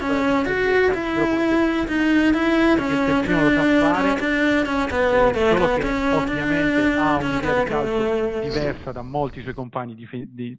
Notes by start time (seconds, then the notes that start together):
0.00 C#4
0.45 F#4
0.94 E4
1.87 D#4
2.33 E4
2.78 C#4
3.26 D4
3.95 C#4
4.19 D4
4.66 C#4
4.90 B3
5.34 A3
5.58 B3
5.82 C#4
6.27 D4
7.21 C#4
7.43 B3
7.68 A3